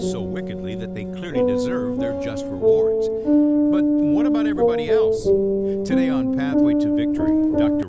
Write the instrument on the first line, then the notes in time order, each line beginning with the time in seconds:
tuba
0.00 F#3
1.33 B3
1.97 C#4
2.60 A3
3.24 D4
4.57 A#3
4.86 A3
5.24 G3
5.89 C4
6.51 D4
7.18 D#4
7.53 D4